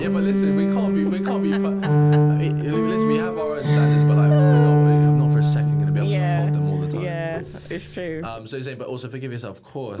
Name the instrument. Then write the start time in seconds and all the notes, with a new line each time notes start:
double bass
0.00 G3
1.84 D3
2.72 A3
3.64 D3